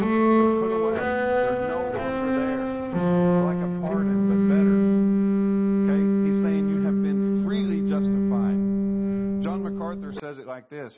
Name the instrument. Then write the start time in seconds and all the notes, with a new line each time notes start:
double bass
0.00 A3
0.98 B3
1.97 C4
2.93 F3
3.88 G3